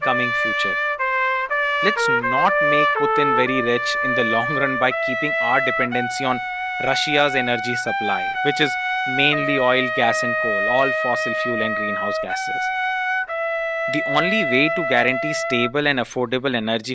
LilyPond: \new Staff \with { instrumentName = "trumpet" } { \time 4/4 \tempo 4 = 122 d''2 c''4 d''4 | ais'8 c''8 d''4 a'4 d''4~ | d''2 e''2 | fis''1 |
g''4 fis''2 dis''4~ | dis''1~ | dis''4 fis''2 e''4~ | e''1 | }